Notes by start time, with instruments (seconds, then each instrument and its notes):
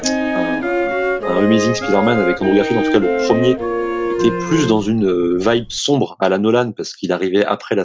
0.00 tuba C4, viola D#4, horn D#5, trumpet G#5
0.61 tuba C#4, viola F4, horn C#5, trumpet F5
0.89 viola F#4
1.19 tuba G#3, viola G#4, horn C5, trumpet D#5
1.80 tuba C#4, horn C#5, trumpet F5
2.12 horn C5
2.38 viola D#4, tuba D#4, horn A#4, trumpet G5
2.97 tuba A3, viola C4, horn C5, trumpet F5
3.28 trumpet D#5
3.56 tuba A#3, viola F4, horn A#4, trumpet C#5
4.18 tuba F3, trumpet C5
4.46 horn A4